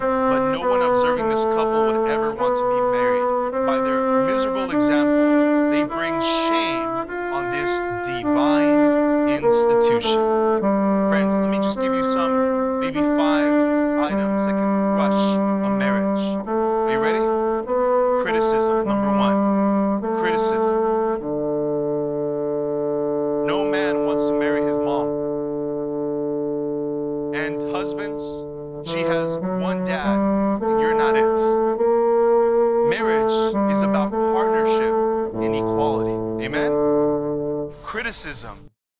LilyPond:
\new Staff \with { instrumentName = "bassoon" } { \time 4/4 \tempo 4 = 51 c'8 b8 a4 b4 c'4 | d'4 e'4 f'4 d'4 | ais8 a8 g4 c'4 d'4 | g2 a4 b8 a8 |
g4 a4 d2~ | d1~ | d8 e8 fis8 g8 a4 ais4 | a8 g8 a4 a,4 d4 | }